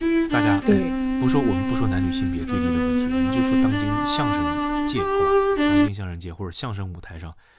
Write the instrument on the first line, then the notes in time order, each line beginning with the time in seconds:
viola
0.01 E4
0.30 D4
0.62 C4
2.47 B3
3.09 C4
3.71 D4
4.95 G4
5.57 D4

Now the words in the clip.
大家哎对，不说我们不说男女性别对立的问题，我们就说当今相声界，好吧？当今相声界或者相声舞台上，